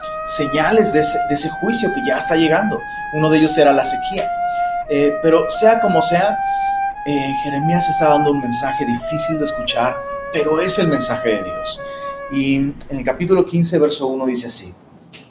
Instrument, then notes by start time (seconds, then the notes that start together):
flute
0.00 D#5
0.70 F5
1.39 G5
2.77 G#5
3.45 F#5
4.15 F5
4.85 D#5
5.53 F5
6.23 G5
6.93 G#5
7.61 G5
8.30 G#5
9.00 E5
9.32 D#5
9.67 C#5
10.36 D#5
11.75 C#5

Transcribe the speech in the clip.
señales de ese, juicio que ya está llegando. Uno de ellos era la sequía. Eh, pero sea como sea, eh, Jeremías está dando un mensaje difícil de escuchar, pero es el mensaje de Dios. Y en el capítulo 15, verso 1 dice así,